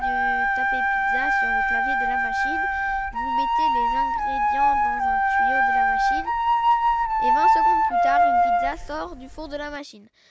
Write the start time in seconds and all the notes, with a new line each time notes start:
0.00 G5
3.13 A#5
4.17 G#5
4.99 G5
6.24 A#5
7.06 A5
7.90 F5